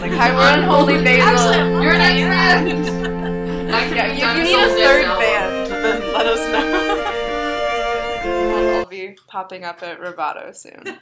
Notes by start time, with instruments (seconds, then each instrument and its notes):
0.00 cello F3, viola C4, violin A4 F5
4.42 cello A3, viola F4, violin C5
5.04 cello A#3, viola A#4, violin D5
5.36 cello C4, violin D#5
5.69 cello D4, violin F5
5.99 cello A#3, violin D5
6.31 cello D#4, violin D#5 G5
6.94 cello A#3, violin D5 F5
7.29 cello D4
7.58 cello A#3
8.21 cello A3, viola F4, violin C5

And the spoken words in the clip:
Like, hi, we're unholy basil. Actually, I love You're that, next yeah. That could yeah, be if you need a Dinosaur's next third album. band, then let us know. Holy basil. That's good. I'll, I'll be popping up at Roboto soon.